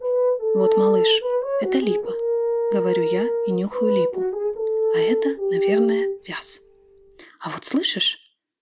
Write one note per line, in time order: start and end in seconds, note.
0.00 0.39 B4
0.39 1.21 A4
1.21 1.42 B4
1.42 1.62 C#5
1.62 1.82 F#4
1.82 2.02 G#4
2.03 3.69 A#4
3.71 4.12 B4
4.13 4.32 F#4
4.32 4.53 G#4
4.55 5.37 A4
5.37 6.20 G4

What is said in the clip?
«Вот, малыш, это липа»,— говорю я и нюхаю липу. «А это, наверное, вяз. А вот слышишь,